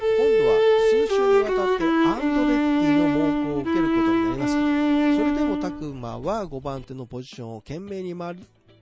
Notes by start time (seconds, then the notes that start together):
0.00 A4
1.09 G4
1.48 F#4
1.80 E4
2.19 D4
3.64 E4
4.37 D4